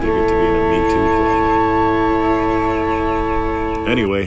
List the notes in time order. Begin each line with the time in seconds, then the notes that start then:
0.00 A3 E4 C#5 A5